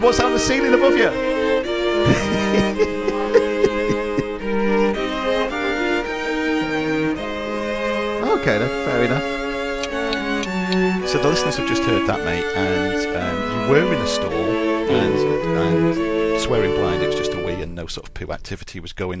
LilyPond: <<
  \new Staff \with { instrumentName = "violin" } { \time 4/4 \tempo 4 = 109 dis''4 ais'4 c''4 d''4 | dis''4 c''2. | ais'4 dis''4 f''4 g''4~ | g''4 dis''2 f''4~ |
f''2 fis''4 a''4 | gis''2 fis''2 | e''4 d''4 cis''4 b'4~ | b'4 cis''4 d''2 | }
  \new Staff \with { instrumentName = "violin" } { \time 4/4 ais'2~ ais'8 a'8 ais'4~ | ais'4 gis'2. | ais'4 g'16 c''8. ais'2~ | ais'4 c''2 cis''4~ |
cis''1 | d''4 cis''4 a'2 | b'2 a'2 | gis'4 a'2. | }
  \new Staff \with { instrumentName = "viola" } { \time 4/4 g'4 f'4 dis'4 f'4 | dis'1~ | dis'8 d'8 dis'8 gis'8 g'8 f'8 dis'4~ | dis'2 gis'2~ |
gis'2 cis'4 fis'4~ | fis'4 e'4 d'2 | b2 e'4 fis'4 | e'2 fis'2 | }
  \new Staff \with { instrumentName = "cello" } { \time 4/4 dis'4 d'4 c'4 ais8 gis16 ais16 | g4 gis2. | g4 c'4 d'4 dis'4 | dis4 gis2 cis'4~ |
cis'2 a8 gis8 fis4 | b4 cis'4 d'2 | gis2 a4 d4 | e4 a4 d2 | }
>>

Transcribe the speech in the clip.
What's on the ceiling above you? Fuck off, you. the light. No, I've come in here for a piss because he said the men's are on. Okay, then fair enough. So the listeners have just heard that, mate, and um, you were in a stall, and and swearing blind, it was just a wee, and no sort of poo activity was going